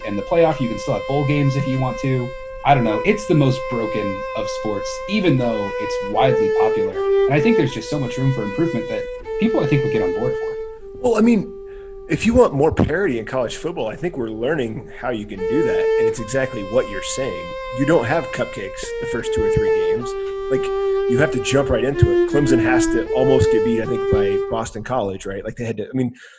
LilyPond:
\new Staff \with { instrumentName = "viola" } { \time 4/4 \tempo 4 = 78 c''2.~ c''8 b'8 | c''2. b'4 | a'4 g'8 a'8 b'2 | a'2 g'2~ |
g'1 | a'4 c''2.~ | c''8 ais'8 a'4 g'2~ | g'8 f'8 e'4 a'4 g'4 | }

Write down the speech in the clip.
and the playoff. You can still have bowl games if you want to. I don't know. It's the most broken of sports, even though it's widely popular. And I think there's just so much room for improvement that people I think would get on board for. Well, I mean, if you want more parity in college football, I think we're learning how you can do that. And it's exactly what you're saying. You don't have cupcakes the first two or three games. Like, you have to jump right into it. Clemson has to almost get beat, I think, by Boston College, right? Like, they had to, I mean,